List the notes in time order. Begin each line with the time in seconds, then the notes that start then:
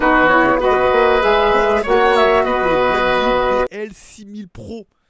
0.00 B3 D#4 F#4 B4
0.28 E4 C#5
0.59 F#4 B4 D#5
0.92 A#3
1.20 G#3 G#4 E5
1.82 A#3 F#4 C#5 F#5
2.16 E5
2.44 B3 B4 D#5